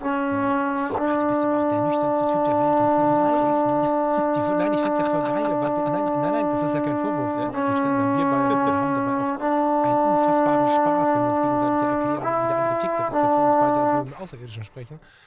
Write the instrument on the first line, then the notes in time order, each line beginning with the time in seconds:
trombone
0.00 C#4
0.97 D4
7.53 C#4
9.39 D4
12.23 E4
13.12 D4